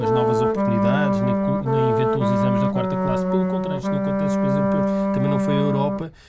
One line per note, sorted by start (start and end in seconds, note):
0.00 0.54 A3
0.54 1.63 G3
1.64 2.18 A3
2.18 2.72 G3
2.72 3.81 F#3
3.82 6.00 G3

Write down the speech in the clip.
as novas oportunidades, nem, nem inventou os exames da quarta classe. Pelo contrário, isto não acontece nos países europeus. Também não foi a Europa